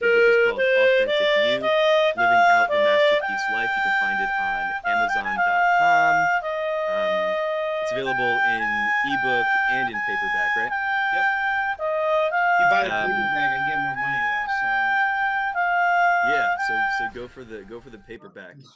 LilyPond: \new Staff \with { instrumentName = "clarinet" } { \time 4/4 \tempo 4 = 112 ais'4 c''4 d''4 dis''4 | f''4 d''4 g''2~ | g''4 f''8 g''16 gis''16 f''2 | dis''2. g''4 |
gis''4 g''4. gis''4. | g''2 dis''4 f''4 | g''2 gis''4 g''4~ | g''4 f''2 g''4 | }